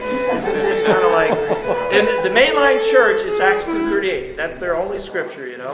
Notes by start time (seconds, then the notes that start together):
0.00 B4
0.43 A4
1.62 B4
2.46 A4
3.25 G#4
3.66 E4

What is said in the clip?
Isn't this kind of like in the mainline church? It's Acts two thirty eight. That's their only scripture, you know.